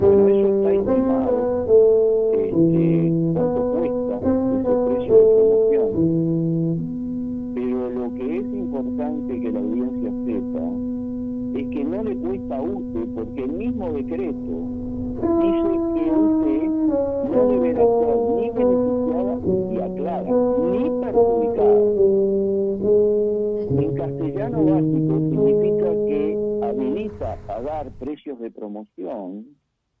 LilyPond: \new Staff \with { instrumentName = "tuba" } { \time 4/4 \tempo 4 = 71 g4 c'8 b8 a4 e4 | b4 c'8 b8 a4 e4 | b1~ | b1~ |
b2 e'4 dis'4 | cis'8 b8 ais4 b4 fis4 | b4 ais8 gis8 g4 gis4 | cis4 dis4 gis2 | }